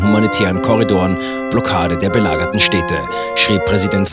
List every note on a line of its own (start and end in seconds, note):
0.00 0.53 D4
0.00 0.50 F4
0.00 0.27 A4
0.00 0.51 F5
0.27 0.52 B4
0.50 2.05 C4
0.50 2.03 G4
0.50 3.07 C5
0.50 2.06 E5
2.05 2.27 G#3
2.05 2.56 C4
2.05 2.51 F5
2.27 2.52 G3
2.51 3.04 F3
2.51 3.02 G#5
2.58 3.59 F4
3.04 4.08 A#3
3.04 3.84 C#5
3.04 4.06 F5
3.59 3.83 A#4
3.83 4.08 G#4
3.83 4.08 C5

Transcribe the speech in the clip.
humanitären Korridoren, Blockade der belagerten Städte, schrieb Präsident